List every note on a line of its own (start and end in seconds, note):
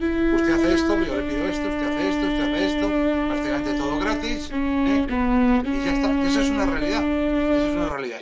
0.00 1.10 E4
1.10 4.49 D4
4.51 5.07 C#4
5.08 5.64 B3
5.64 6.78 C#4
6.79 7.91 D4